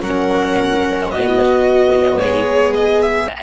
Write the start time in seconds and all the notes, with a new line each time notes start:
0.00 F#3 C#4 A#4 F#5
1.10 B3 F#4 D#5
2.18 G#3 G#4 C#5
2.74 D#5
3.01 E5